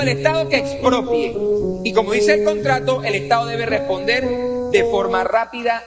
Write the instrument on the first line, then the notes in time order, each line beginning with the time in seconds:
tuba
0.00 C#3
0.52 C#4
0.81 C4
1.06 A#3
1.34 G#3
1.61 F#3
2.10 G#3
2.62 C#3
3.68 C#4
4.22 B3
4.75 A#3